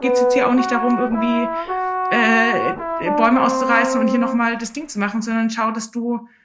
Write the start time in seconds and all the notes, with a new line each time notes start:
0.00 B3
0.57 F#4
1.13 E4
1.68 F#4
2.78 E4
3.04 D4
3.30 C4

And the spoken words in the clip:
geht's jetzt hier auch nicht darum, irgendwie äh, Bäume auszureißen und hier nochmal das Ding zu machen, sondern schau, dass du